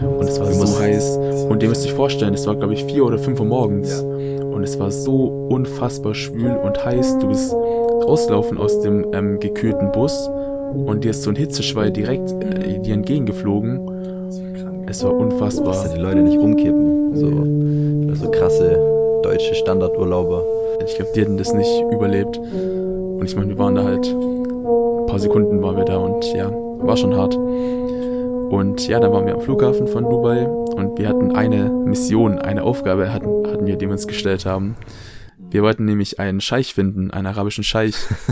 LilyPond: \new Staff \with { instrumentName = "tuba" } { \time 4/4 \tempo 4 = 56 cis1~ | cis2 cis'8 c'8 ais4 | gis4 cis'4 cis4 fis4~ | fis2 b8 cis'8 d'4 |
d4 a2. | ais4 fis4 b4 ais8 gis8 | ais4 b2 ais8 gis8 | ais4 b4 cis'4 gis4 | }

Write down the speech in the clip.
Und es war so heiß. Und ihr müsst euch vorstellen, es war, glaube ich, vier oder fünf Uhr morgens. Ja. Und es war so unfassbar schwül und heiß. Du bist rausgelaufen aus dem ähm, gekühlten Bus und dir ist so ein Hitzeschwall direkt äh, mhm. dir entgegengeflogen. Krank. Es war unfassbar. Dass die Leute nicht umkippen. So, so also krasse deutsche Standardurlauber. Ich glaube, die hätten das nicht überlebt. Und ich meine, wir waren da halt, ein paar Sekunden waren wir da und ja, war schon hart. Und ja, dann waren wir am Flughafen von Dubai und wir hatten eine Mission, eine Aufgabe hatten, hatten wir, die wir uns gestellt haben. Wir wollten nämlich einen Scheich finden, einen arabischen Scheich.